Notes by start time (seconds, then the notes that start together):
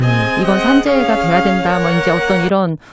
0.00 C4 G#4 D#5 G#5
0.44 F#5
0.84 C#4 C#5 F5
1.63 A#3 A#4 F#5